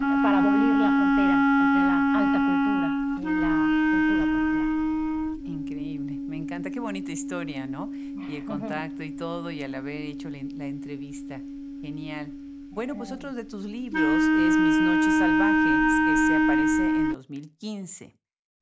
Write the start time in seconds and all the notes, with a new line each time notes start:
0.00 C#4
3.22 D#4
5.36 C#4
13.92 D#4